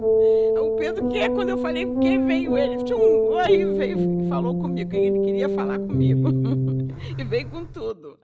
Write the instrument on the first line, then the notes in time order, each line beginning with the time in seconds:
tuba
0.00 A3
1.00 B3
1.94 C4
2.47 B3
2.95 A3
3.45 G3
3.93 F3
4.92 G3
5.92 C3